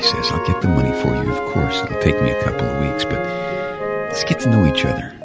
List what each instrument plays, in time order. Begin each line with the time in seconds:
0.00 tuba A#3, trombone F4, horn A#4, trumpet C#5
0.61 tuba C4, trombone D#4, horn G#4, trumpet F#5
1.26 tuba C#4, trombone F4, trumpet F5
1.55 trombone F#4, horn A#4
1.88 tuba G#3, trombone G#4, horn C5, trumpet D#5
2.51 tuba C#3, horn C#5, trumpet F5
2.85 tuba D#3
3.14 tuba F3
3.49 tuba F#3
3.77 tuba G#3, horn C5, trumpet D#5
4.07 tuba A#3, horn C#5
4.38 tuba C4, horn C5, trumpet G#5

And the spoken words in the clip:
says. I'll get the money for you, of course. It'll take me a couple of weeks, but let's get to know each other.